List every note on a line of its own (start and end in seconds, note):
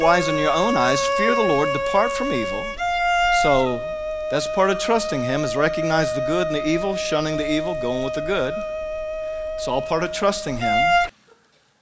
0.00 2.77 C#5
2.77 3.65 F5
3.65 10.57 D#5
10.60 11.06 F5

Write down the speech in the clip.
wise in your own eyes. Fear the Lord. Depart from evil. So, that's part of trusting him, is recognize the good and the evil, shunning the evil, going with the good. It's all part of trusting Him.